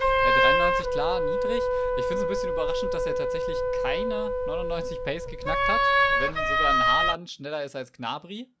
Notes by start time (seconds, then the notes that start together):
0.00 C5
0.83 B4
5.45 C#5
6.35 D#5